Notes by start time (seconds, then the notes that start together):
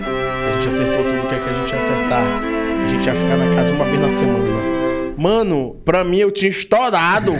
0.00 C3 C4 G4 E5
0.70 C4 D5
1.04 E5
1.39 B3
1.69 A3 B3 B4
2.09 G#3
2.41 A3 C4 E4
2.76 G3
3.06 F3 A4 D5
3.77 G3 B3 G4
4.45 C3 E4 C5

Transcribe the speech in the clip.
A gente acertou tudo o que é que a gente ia acertar. A gente ia ficar na casa uma vez na semana. Mano, pra mim eu tinha estourado.